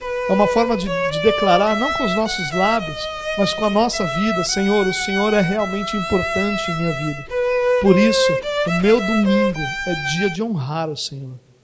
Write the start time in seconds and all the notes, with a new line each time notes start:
0.00 B4
0.86 C#5
1.11 D5
1.66 E5
2.25 F#5
2.51 E5
2.78 D#5
3.92 E5
4.48 F#5
5.58 E5
7.30 B4
7.85 C5
8.42 D5
8.67 E5
8.83 F5
8.97 E5
9.24 C5
9.54 G5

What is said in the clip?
É uma forma de, de, declarar, não com os nossos lábios, mas com a nossa vida: Senhor, o Senhor é realmente importante em minha vida. Por isso, o meu domingo é dia de honrar o Senhor.